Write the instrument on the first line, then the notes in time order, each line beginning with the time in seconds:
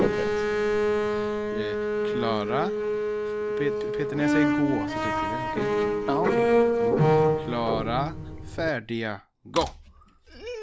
double bass
0.00 G#3
4.18 D4
4.88 D#4
5.56 G#3
6.29 A#3
6.99 D#3